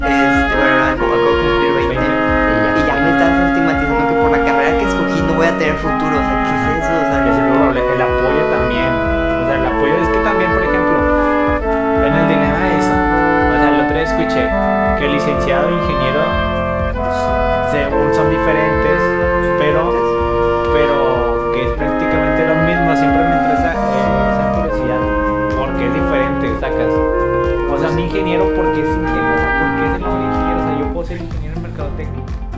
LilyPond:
<<
  \new Staff \with { instrumentName = "flute" } { \time 4/4 \tempo 4 = 62 f''8 dis''8 cis''4 dis''4 f''4~ | f''4 dis''2 e''4 | dis''4 e''4 cis''4 d''4 | e''4 fis''4. e''4 d''8~ |
d''4. e''4 c''4.~ | c''8 d''2 dis''4 f''8~ | f''8 dis''4 c''4 cis''4 c''8~ | c''8 ais'2~ ais'8 gis'4 | }
  \new Staff \with { instrumentName = "oboe" } { \time 4/4 gis'4 ais'4 gis'2 | ais'2 gis'4. a'8 | b'2 a'4. gis'8 | a'1 |
c''4. b'4 a'4.~ | a'8 ais'2 gis'4.~ | gis'8 ais'4 gis'2~ gis'8~ | gis'2 g'4 dis'4 | }
  \new Staff \with { instrumentName = "clarinet" } { \time 4/4 cis'8 dis'8 f'4 dis'4 cis'4~ | cis'2 c'4 cis'4 | fis'4 e'2 d'4 | cis'4 d'4. c'8 b8 a8 |
gis8 a4 b4 e'4 f'8~ | f'2~ f'8 dis'4 cis'8 | c'8 ais4 dis'4 cis'4 dis'8 | f'4 dis'4. cis'8 c'4 | }
  \new Staff \with { instrumentName = "bassoon" } { \time 4/4 cis'8 c'8 ais4 c'4 cis'4 | ais4 fis4 gis4 cis'4 | b8 a8 gis4 a4 b4 | a8 g8 fis8 e8 d8 a8 g8 f8~ |
f4. gis4 a4 f8~ | f8 ais2 c'4 cis'8~ | cis'8 g4 gis4 f4 dis8~ | dis8 cis8 dis4 dis,4 gis,4 | }
>>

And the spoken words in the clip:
este, bueno, no, acabo de cumplir 20. 20. Sí, ya Y ya sé. me estás estigmatizando que por la carrera que escogí no voy a tener futuro. O sea, ¿qué Ajá. es eso? O sea, Es el problema, el apoyo también. O sea, el apoyo es que también, por ejemplo, en el dilema de eso. O sea, el otro día escuché que el licenciado ingeniero, según son diferentes, pero, pero que es prácticamente lo mismo. Siempre me entró esa, eh, esa curiosidad. porque es diferente, sacas? O sea, Pues- un ingeniero, ¿por qué es ingeniero? O sea, ¿por qué es el nombre de ingeniero? O sea, yo puedo ser ingeniero en mercadotecnia.